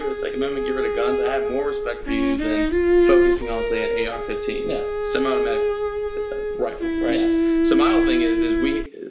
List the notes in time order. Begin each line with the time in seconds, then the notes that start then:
0.00 G#4
2.06 C#4
2.38 D#4
2.71 F4
3.41 A#4
4.10 G#4
6.80 E4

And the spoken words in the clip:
rid of the Second Amendment, get rid of guns, I have more respect for you than focusing on say an AR-15, Yeah. semi-automatic uh, rifle, right? Yeah. So my whole thing is, is we